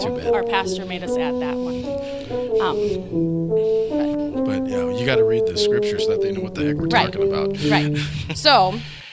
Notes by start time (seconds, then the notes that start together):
0.00 B3
0.24 A#3
0.63 F#3
1.05 B3
1.83 C#4
2.30 B3
2.49 A3
2.70 G#3
2.87 F#3
3.12 E3
3.48 A3
3.90 D4
4.33 C4
4.70 B3
5.11 A3
5.54 G#3
5.96 A3
6.15 G3
6.35 F#3
6.56 D3
6.78 E3
6.97 F#3
7.15 G3
7.60 D3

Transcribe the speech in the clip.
too bad. Our pastor made us add that one. Um, but But yeah, you got to read the scripture so that they know what the heck we're Right. talking about. right. so